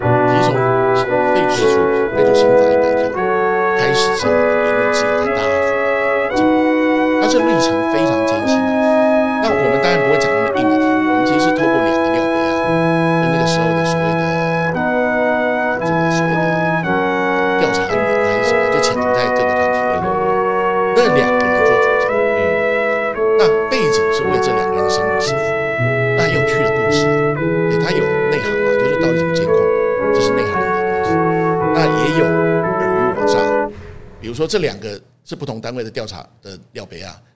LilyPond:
<<
  \new Staff \with { instrumentName = "trumpet" } { \time 4/4 \tempo 4 = 57 b'2. cis''4 | b'4 e''4 fis''4 gis''4~ | gis''4 e''4 fis''4 gis''4~ | gis''2 fis''4 gis''4 |
fis''4 e''4 dis''4 cis''4 | d''4 e''4 cis''4. d''8 | e''2 b'2 | cis''2 b'4 a'8 b'8 | }
  \new Staff \with { instrumentName = "horn" } { \time 4/4 fis'8 g'8 fis'4 e'4 a'4 | d''4 cis''4 b'4. cis''8 | dis''4 cis''4. b'4.~ | b'1 |
ais'4 b'2 ais'4 | b'2 a'2~ | a'8 gis'8 a'4 gis'8 a'8 b'4~ | b'4 a'4. gis'8 fis'8 b'8 | }
  \new Staff \with { instrumentName = "trombone" } { \time 4/4 d'8 e'8 d'8 cis'8 b4 fis'4 | gis'2 fis'4 e'4 | dis'4 gis'4 fis'4 e'4~ | e'2 dis'4 e'8 dis'8 |
cis'4 gis'4 fis'2~ | fis'4 e'2 fis'4 | e'1~ | e'8 cis'8 fis'4. e'4 d'8 | }
  \new Staff \with { instrumentName = "tuba" } { \time 4/4 b,4 b8 a8 gis4 fis4 | b4 cis'4 dis'4 e'4 | c'4 cis'4 dis'4 e'4 | e2 b4 e4 |
fis4 gis8 ais8 b4 fis4 | b8 a8 gis4 a4 fis4 | cis8 b,8 cis8 d8 e8 fis8 gis8 e8 | a8 gis8 fis8 e8 dis8 e8 fis8 gis8 | }
>>